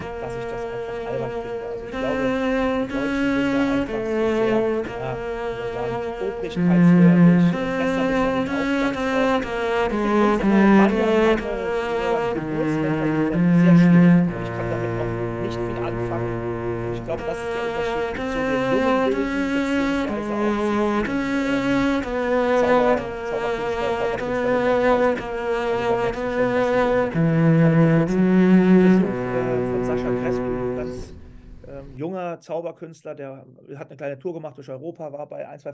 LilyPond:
\new Staff \with { instrumentName = "cello" } { \time 4/4 \tempo 4 = 62 ais2 c'4 cis'4 | a4 ais4.~ ais16 f4 c'16~ | c'8. cis'8 c'8 ais8 gis8 g8 a8 ais16~ | ais8. dis4 f4 ais,4~ ais,16~ |
ais,4.~ ais,16 ais4 c'4 cis'16~ | cis'8. gis4 cis'4 b4 ais16~ | ais4 b4 ais4 b4 | e4 fis4 b,2 | }